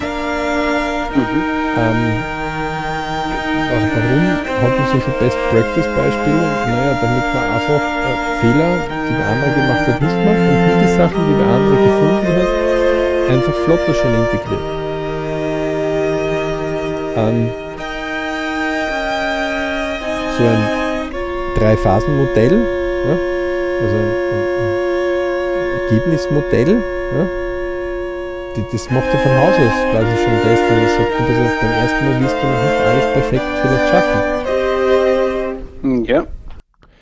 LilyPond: <<
  \new Staff \with { instrumentName = "violin" } { \time 4/4 \tempo 4 = 54 f''4 g''2.~ | g''4 f''2. | g''4 f''4 dis''2 | d''4 dis''2. |
g''2 gis''4 ais''4~ | ais''1~ | ais''2 gis''4 f''4 | g''4 f''4 g''4 dis''4 | }
  \new Staff \with { instrumentName = "violin" } { \time 4/4 ais'1 | c''2 ais'2~ | ais'4 a'4 ais'4 c''4 | ais'1 |
dis''2. cis''4~ | cis''1~ | cis''2 c''4 ais'4~ | ais'4 c''4 d''4 c''4 | }
  \new Staff \with { instrumentName = "viola" } { \time 4/4 d'4 dis'2.~ | dis'2 d'2 | dis'8 d'8 c'4 g'4 f'4~ | f'4 g'2. |
ais'2 dis'4 f'4~ | f'1~ | f'2 dis'4 f'4 | dis'2 d'4 g'4 | }
  \new Staff \with { instrumentName = "cello" } { \time 4/4 ais4 dis'4 dis4 dis'8 d'8 | c'8 ais8 gis4 ais2 | dis4 f4 g4 a4 | ais4 dis2. |
dis'4 cis'4 c'4 ais4~ | ais1~ | ais2 c'4 d'4 | dis'4 a4 b4 c'4 | }
>>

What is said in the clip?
Mhm. Ähm, Warum hat man solche Best-Practice-Beispiele? Naja, damit man einfach äh, Fehler, die wer andere gemacht hat, nicht macht und gute Sachen, die wer andere gefunden hat, einfach flotter schon integriert. Ähm, so ein Drei-Phasen-Modell, ja, also ein, ein, ein Ergebnismodell, ja, das macht ja von Haus aus quasi schon das, dass er sagt, du pass auf, beim ersten Mal wirst du noch nicht alles perfekt vielleicht schaffen. Hm, ja.